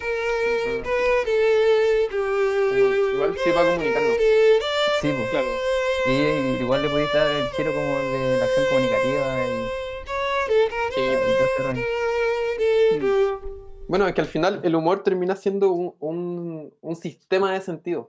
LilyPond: \new Staff \with { instrumentName = "violin" } { \time 4/4 \tempo 4 = 143 ais'2 b'4 a'4~ | a'4 g'2. | c''4 ais'4 a'4 d''4 | c''1 |
d''2 c''2~ | c''1 | cis''4 a'8 ais'8 c''2 | ais'2 a'4 g'4 | }